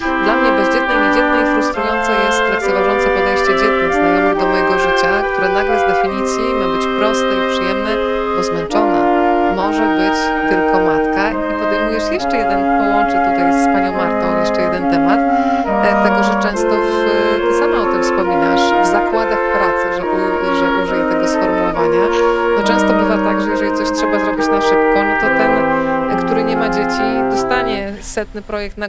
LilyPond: <<
  \new Staff \with { instrumentName = "flute" } { \time 4/4 \tempo 4 = 69 c''4 d''4 f''2 | e''8 f''8 g''4. f''8 dis''4~ | dis''2 f''4 g''4~ | g''4 dis''4 f''2 |
dis''4 f''4 dis''8 cis''8 c''4 | cis''4 f''4 c''4 cis''4 | dis''4 cis''4 dis''8 cis''8 c''4 | ais'4 c''4 gis'4 g'4 | }
  \new Staff \with { instrumentName = "oboe" } { \time 4/4 g'2 c''4 d''4~ | d''4 c''4 b'4 c''4~ | c''2 ais'2~ | ais'4 c''4 gis'2~ |
gis'2 ais'4 c''4~ | c''8 a'8 ais'4 a'4 ais'4~ | ais'8 a'8 ais'2~ ais'8 gis'8 | g'2~ g'8 f'4 e'8 | }
  \new Staff \with { instrumentName = "clarinet" } { \time 4/4 e'4 d'4 a'4 g'4~ | g'1~ | g'4 gis'4 f'4 dis'4~ | dis'2 cis'2 |
gis4 cis'8 c'8 ais4 f'4~ | f'1 | dis'4 f'4 dis'2~ | dis'4 c'2. | }
  \new Staff \with { instrumentName = "bassoon" } { \time 4/4 c'4 b4 a4 b4 | c'8 d'8 dis'8 f'8 g'4 c'4~ | c'2 d'4 dis'4 | dis4 gis4 cis4 cis'4 |
c'4 cis'4 g4 a4 | ais8 c'8 cis'8 dis'8 f'4 dis'8 cis'8 | c'4 ais4 g4 gis4 | dis4 e4 f4 c4 | }
>>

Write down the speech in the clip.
Dla mnie bezdzietne i niedzietne i frustrujące jest lekceważące podejście dzietnych znajomych do mojego życia, które nagle z definicji ma być proste i przyjemne, bo zmęczona, może być tylko matka i podejmujesz jeszcze jeden, połączę tutaj z panią Martą jeszcze jeden temat, e, tego, że często w, e, ty sama o tym wspominasz, w zakładach pracy, że, u, że użyję tego sformułowania, no często bywa tak, że jeżeli coś trzeba zrobić na szybko, no to ten, e, który nie ma dzieci, dostanie setny projekt na